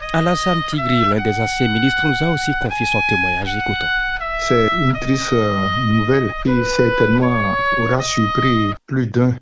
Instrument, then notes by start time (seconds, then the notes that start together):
oboe
0.00 D#5
0.76 E5
1.17 F#5
2.69 G#5
3.45 F#5
4.20 E5
4.93 D#5
6.47 B4
7.21 C#5
7.99 D#5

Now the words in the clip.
Alassane Tigri, l'un des anciens ministres, nous a aussi confié son témoignage. Écoutons. C'est une triste euh, nouvelle qui certainement aura surpris plus d'un.